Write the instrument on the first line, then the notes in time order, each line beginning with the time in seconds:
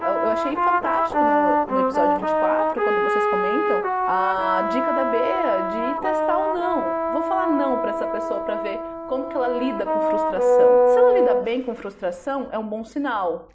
trombone
0.00 E4
0.55 F4
0.82 E4
1.13 D4
1.68 C4
1.93 D4
2.21 D#4
2.77 G#4
3.83 F#4
4.38 E4
6.03 D#4
6.58 E4
9.85 D#4
10.35 B3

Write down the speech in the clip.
Eu, eu achei fantástico no, no episódio 24, quando vocês comentam, a dica da Bea de testar o não. Vou falar não pra essa pessoa pra ver como que ela lida com frustração. Se ela lida bem com frustração, é um bom sinal.